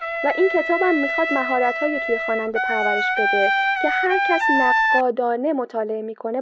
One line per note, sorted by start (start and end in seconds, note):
0.00 2.50 E5
2.54 3.16 F#5
3.16 3.76 G5
3.76 4.07 F#5
4.09 4.40 G5
4.40 5.01 A5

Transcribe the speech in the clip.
و این کتابم می‌خواد مهارت توی خواننده پرورش بده که هر کس نقادانه مطالعه می‌کنه